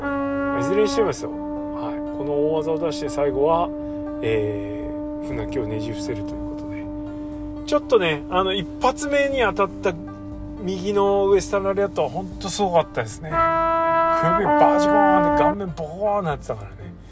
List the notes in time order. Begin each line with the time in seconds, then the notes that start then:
0.00 C#4
1.11 D4
13.30 E4
14.45 D4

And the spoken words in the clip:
いずれにしてもですよ、はい、この大技を出して最後は、えー、船木をねじ伏せるということで。ちょっとねあの一発目に当たった右のウエスタンラリアットは本当すごかったですね。首バージコーンで顔面ボコーンなってたからね。